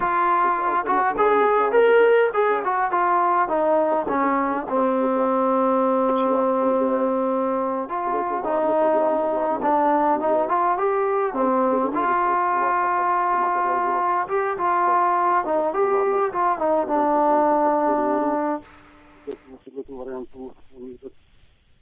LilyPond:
\new Staff \with { instrumentName = "trombone" } { \time 4/4 \tempo 4 = 103 f'4. fis'8 gis'4 ais'4 | gis'8 fis'8 f'4 dis'4 cis'4 | c'1~ | c'4. f'4 dis'4.~ |
dis'8 d'4 dis'8 f'8 g'4 c'8~ | c'8 f'2.~ f'8~ | f'8 g'8 f'4. dis'8 g'4 | f'8 dis'8 d'2. | }